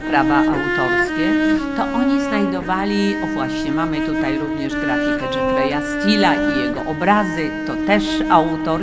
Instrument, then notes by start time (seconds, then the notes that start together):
cello
0.00 D#4
0.56 F4
1.06 D#4
1.58 C#4
2.63 D#4
4.70 D4
5.20 C4
5.71 D4
6.77 D#4